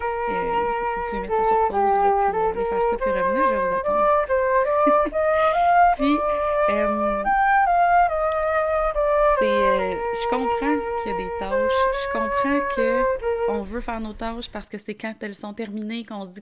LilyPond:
\new Staff \with { instrumentName = "flute" } { \time 4/4 \tempo 4 = 141 ais'2. a'4 | g'4. a'8 ais'4 c''4~ | c''4 d''4 c''4 d''4 | dis''4 f''4 d''2~ |
d''4 g''4 f''4 dis''4~ | dis''4 d''4 c''4 ais'4~ | ais'2. c''4 | cis''2 c''4 ais'4 | }